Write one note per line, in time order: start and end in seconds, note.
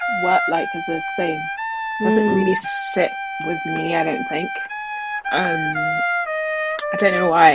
0.00 0.52 F5
0.55 1.57 G5
1.57 2.61 A5
2.63 4.69 G5
4.69 5.21 G#5
5.24 5.74 G5
5.74 6.26 F5
6.26 6.78 D#5
6.80 7.32 D5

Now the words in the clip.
work like as a thing doesn't mm. really sit with me. I don't think. Um, I don't know why.